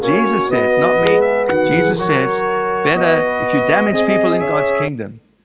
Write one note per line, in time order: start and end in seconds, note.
0.00 0.48 A#3
0.00 0.49 C#4
0.00 0.98 F#4
0.00 0.50 C#5
0.48 0.97 B3
0.48 1.95 B3
0.48 1.21 D#5
0.99 1.48 G#3
0.99 1.48 G#4
1.21 1.45 E5
1.47 1.73 D#3
1.47 1.72 F#4
1.47 1.96 F#5
1.72 1.97 E3
1.72 1.94 G#4
1.94 2.92 F#3
1.94 3.92 F#4
1.94 2.92 A#4
1.94 2.94 C#5
2.92 3.90 B3
2.92 3.92 B4
2.92 4.39 D#5
3.91 4.39 C4
3.91 4.88 G#4
3.91 4.40 D#5
4.39 4.88 C#4
4.39 4.88 C#5
4.39 4.87 E5